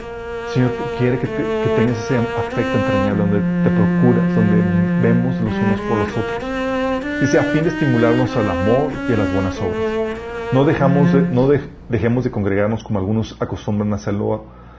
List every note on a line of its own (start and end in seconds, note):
0.00 1.25 A#3
1.26 1.88 A3
1.88 2.51 A#3
2.51 3.11 C4
3.11 5.46 F3
5.47 5.78 G3
5.78 6.09 G#3
6.09 6.41 A#3
6.41 7.02 C4
7.02 7.64 D4
7.64 8.26 D#4
8.27 8.89 C4
8.94 9.55 C#4
9.55 10.16 A3
10.16 10.78 A#3
10.78 11.40 F3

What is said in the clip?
El Señor quiere que, te- que tengas ese afecto entrañable donde te procuras, donde vemos los unos por los otros. Dice, a fin de estimularnos al amor y a las buenas obras. No, dejamos de- no de- dejemos de congregarnos como algunos acostumbran a hacerlo,